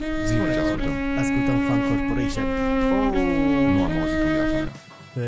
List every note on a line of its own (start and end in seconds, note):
0.00 0.78 D#4
0.79 2.34 C#4
2.34 3.12 C4
3.13 3.88 C#4
3.88 4.66 D#4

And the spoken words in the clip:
Zine Spune, ce Paul. ascultăm. Ascultăm Fan Corporation. Oh, Nu am auzit în viața mea.